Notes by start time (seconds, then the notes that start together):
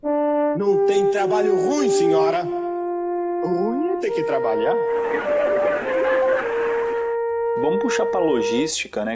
0.03 D4
0.62 G4
1.17 F#4
1.75 G4
2.33 F4
4.06 A#4
5.23 D5
5.83 C5
6.41 A#4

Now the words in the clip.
Não tem trabalho ruim, senhora. Ruim é ter que trabalhar. Vamos puxar para logística, né?